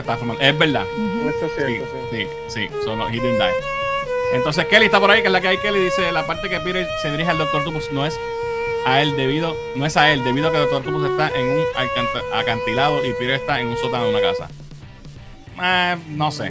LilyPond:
\new Staff \with { instrumentName = "violin" } { \time 4/4 \tempo 4 = 133 ais'1~ | ais'2 gis'8 ais'8 c''4 | cis''4 b'4 ais'2 | cis''2 dis''2 |
cis''4 ais'2.~ | ais'2 b'8 ais'8 b'4 | fis'4 b'4 cis''4 b'4~ | b'2 ais'4 b'4 | }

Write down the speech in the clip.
estaba formando. Es verdad. Eso es Sí, cierto, sí. sí, sí. So, no, he didn't die. Entonces Kelly está por ahí, que es la que hay Kelly, dice la parte que Peter se dirige al Doctor Octopus no es a él debido, no es a él, debido a que el Doctor Octopus está en un acantilado y Peter está en un sótano de una casa. Eh, no sé.